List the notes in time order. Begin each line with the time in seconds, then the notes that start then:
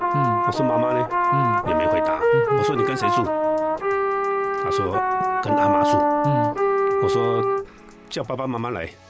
0.00 F4
0.54 D#4
1.09 F4
1.65 D#4
2.19 A#4
2.47 G#4
2.75 G4
3.00 F4
3.25 D#4
3.80 G4
4.93 F#4
5.46 D4
6.55 G4